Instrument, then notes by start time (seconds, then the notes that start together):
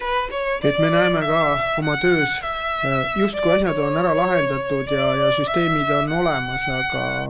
violin
0.00 B4
0.30 C#5
0.61 D5
1.21 E5
1.82 F#5
2.41 E5
3.33 D5
3.66 C#5
4.87 D5
5.47 E5
6.07 F#5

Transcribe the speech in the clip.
et me näeme ka oma töös Äh, justkui asjad on ära lahendatud ja, ja süsteemid on olemas, aga